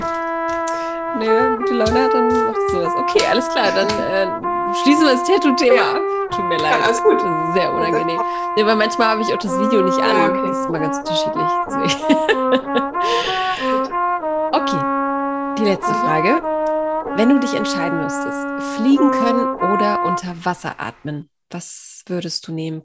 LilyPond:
\new Staff \with { instrumentName = "trombone" } { \time 4/4 \tempo 4 = 95 e'2 a'8 g'8 a'4 | g'8 f'8 e'2 f'4~ | f'4 g'4 f'2~ | f'2. c'4~ |
c'4 cis'8 dis'8 f'8 cis'8 dis'8 c'8 | cis'8 f'8 fis'8 c'8 f'8 dis'8 cis'4~ | cis'4 f'4 dis'4 cis'4~ | cis'2 c'4 f'4 | }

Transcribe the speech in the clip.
Ja. Ne, gute Laune hat, dann macht sowas. Okay, alles klar, dann äh, schließen wir das Tattoo-Thema ja. ab. Tut mir leid. Ja, alles gut. Das ist sehr unangenehm. Nee, weil manchmal habe ich auch das Video nicht an. Ja, okay. Das ist immer ganz unterschiedlich. okay, die letzte mhm. Frage. Wenn du dich entscheiden müsstest, fliegen können oder unter Wasser atmen, was würdest du nehmen?